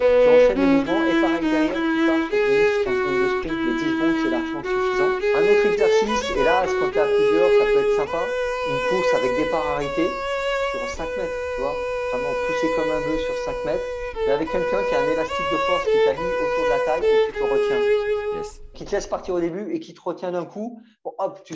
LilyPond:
\new Staff \with { instrumentName = "violin" } { \time 4/4 \tempo 4 = 104 b4 cis'8 e'4 dis'8 e'4 | gis'4 fis'4 e'2 | fis'4 gis'4 a'8 b'16 cis''16 b'8 fis'8 | gis'2 b'2~ |
b'4 cis''2 b'4~ | b'1~ | b'8 a'8 b'4. cis''4 a'8 | b'4. a'8 gis'2 | }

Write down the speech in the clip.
Tu enchaînes les mouvements et pareil derrière, tu pars sur 10, 15 secondes de sprint, mais 10 secondes, c'est largement suffisant. Un autre exercice, et là, quand tu es à plusieurs, ça peut être sympa, une course avec départ arrêté sur 5 mètres, tu vois, vraiment poussé comme un bœuf sur 5 mètres, mais avec quelqu'un qui a un élastique de force qui t'a mis autour de la taille et qui te retient, Yes. qui te laisse partir au début et qui te retient d'un coup pour hop, tu